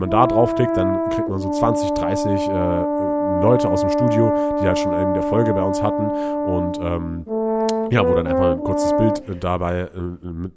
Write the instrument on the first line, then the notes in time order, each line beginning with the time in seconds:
horn
0.00 E4
1.33 D4
7.26 A3
7.92 B3
8.24 C4
8.57 D4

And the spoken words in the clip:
man da draufklickt, dann kriegt man so 20, 30 äh, Leute aus dem Studio, die halt schon eben Erfolge bei uns hatten und ähm, ja, wo dann einfach ein kurzes Bild äh, dabei äh, mit,